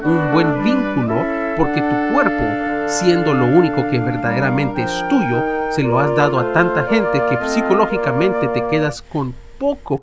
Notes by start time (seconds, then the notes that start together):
0.00 B3 D4 F#4 D5
0.29 A3
0.53 G3 B4
1.05 C#4 E4 A4 E5
1.59 D4 F#5
2.12 F5
2.65 D3
4.23 G3 A#4
4.74 F3 G5
5.28 D#3 D#4
5.80 A#3 F4 D5
6.33 A3 F4 C5
6.85 A#3 D5
7.37 A3 C4 D#5
7.88 A#3 D5